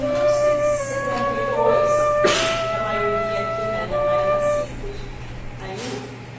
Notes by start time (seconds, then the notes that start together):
0.00 D5
0.78 C#5
1.55 D5
2.32 E5
3.89 D5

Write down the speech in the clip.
1972, a maioria aqui né, não era nascida ainda,